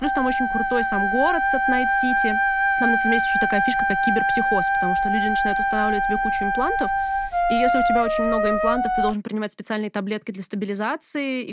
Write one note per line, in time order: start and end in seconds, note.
0.00 7.32 G5
7.32 8.03 F5
8.03 8.74 D#5
8.74 9.11 F#5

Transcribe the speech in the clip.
Плюс там очень крутой сам город, этот Night City там, например, есть еще такая фишка, как киберпсихоз, потому что люди начинают устанавливать себе кучу имплантов, и если у тебя очень много имплантов, ты должен принимать специальные таблетки для стабилизации, и,